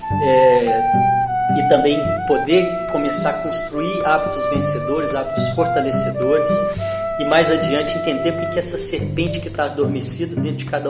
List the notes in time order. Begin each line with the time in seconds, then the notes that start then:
0.00 A5
0.65 G5
1.26 F#5
1.88 E5
2.17 F#5
2.31 G5
2.49 E5
3.72 D5
5.23 E5
5.55 F5
5.82 E5
6.13 D5
6.78 E5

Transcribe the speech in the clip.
É, e também poder começar a construir hábitos vencedores, hábitos fortalecedores e mais adiante entender o que é essa serpente que está adormecida dentro de cada